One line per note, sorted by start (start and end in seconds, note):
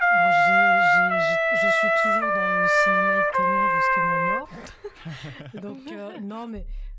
0.00 1.10 F5
1.10 2.21 E5
2.21 3.32 D5
3.33 4.44 C5